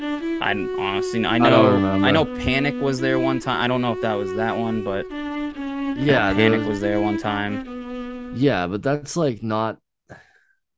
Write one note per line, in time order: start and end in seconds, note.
0.00 0.20 D4
0.20 0.42 E4
0.44 1.29 F#4
1.29 1.70 E4
1.70 2.11 D4
2.11 2.96 B3
2.98 3.41 E4
3.43 5.10 F#4
5.10 5.52 D4
5.55 5.95 C#4
5.95 6.80 D4
6.80 7.23 E4
7.23 7.44 D4
7.47 7.65 C4
7.65 8.50 B3